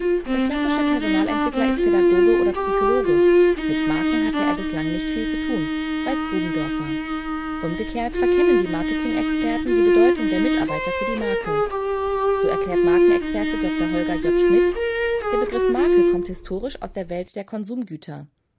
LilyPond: \new Staff \with { instrumentName = "viola" } { \time 4/4 \tempo 4 = 118 f'8 c'8 d'4 dis'8 d'8 c'8 f'8~ | f'4 g'4 f'4 dis'4~ | dis'8 d'8 dis'2.~ | dis'1 |
f'4 dis'2 f'4 | dis'4 c''4 ais'8 gis'8 g'4~ | g'4 f'4 dis'2 | f'4 ais'4 gis'8 fis'8 f'4 | }